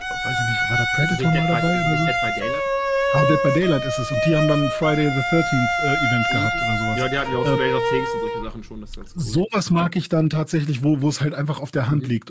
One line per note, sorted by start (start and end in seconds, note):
0.00 1.20 F#5
1.22 2.41 F5
2.41 3.61 C#5
3.62 4.81 D#5
4.81 7.21 F5
7.24 8.44 A#4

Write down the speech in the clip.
weiß ich nicht, war da Predator mal by, dabei das oder so? Dead by Daylight? Ah, Dead by Daylight ist es. Und die haben dann Friday the 13th äh, Event gehabt oder sowas. Ja, die hatten ja auch Äh, Stranger Things und solche Sachen schon, das ist ganz cool. Sowas mag ich dann tatsächlich, wo, wo es halt einfach auf der Hand liegt.